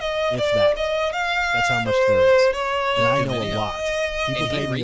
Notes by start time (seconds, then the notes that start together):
0.00 D#5
0.37 D5
0.75 D#5
1.12 F5
1.85 C5
2.53 C#5
3.29 D#5